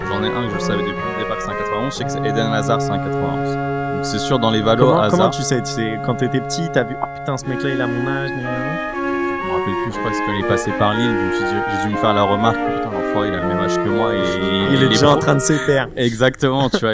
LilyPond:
<<
  \new Staff \with { instrumentName = "flute" } { \time 4/4 \tempo 4 = 121 cis''2 dis''2 | f''1~ | f''1~ | f''2. gis''4~ |
gis''2. ais''4 | gis''8. ais''16 gis''2 g''4 | f''2 dis''2 | d''4 dis''2. | }
  \new Staff \with { instrumentName = "trumpet" } { \time 4/4 ais'8 b'8 cis''2 c''4 | cis''1~ | cis''1~ | cis''1~ |
cis''4 dis''4 cis''2 | c''4 d''8 c''16 d''16 ais'2 | c''4 ais'8 gis'8 g'4 a'4 | ais'1 | }
  \new Staff \with { instrumentName = "viola" } { \time 4/4 fis'4 gis'4 ais'4 gis'4~ | gis'1~ | gis'1~ | gis'2. f'4~ |
f'4 dis'4 f'4 fis'8 f'8 | dis'4 f'8 dis'8 f'4. dis'8~ | dis'8 d'16 c'16 d'4 dis'4 f'4~ | f'4 g'2. | }
  \new Staff \with { instrumentName = "double bass" } { \time 4/4 fis4 f4 fis4 gis4 | cis1~ | cis1~ | cis2. cis'4~ |
cis'4 c'4 cis'4 fis4 | gis4 ais8 c'8 d'4 dis'4 | gis4 ais4 c'4 f4 | ais8 gis8 g8 f8 dis2 | }
>>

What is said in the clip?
J'en ai un que je le savais depuis le départ c'est un 91. Je sais que c'est Eden Hazard, c'est un 91. Donc c'est sûr dans les valos comment, Hazard. comment tu sais, tu sais Quand t'étais petit, t'as vu, oh putain, ce mec-là, il a mon âge, gna. Ouais, je me rappelle plus. Je crois que c'est quand il est passé par Lille. Je me suis dit, j'ai dû me faire la remarque. Ah putain, l'enfoiré, il a le même âge que moi et il est déjà en train de se perdre. Exactement, tu vois.